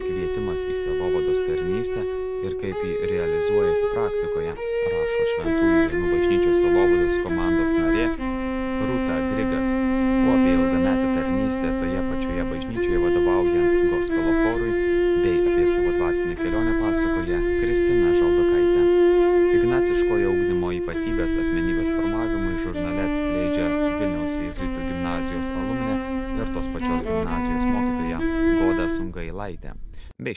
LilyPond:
\new Staff \with { instrumentName = "viola" } { \time 4/4 \tempo 4 = 66 fis'2. gis'4~ | gis'4 ais'4 e'8 f'4. | e'4 c'2.~ | c'2 f'4. e'8 |
f'2 e'4 f'4~ | f'2. e'4~ | e'4 d'2 c'4~ | c'4. b16 a16 b4 e'4 | }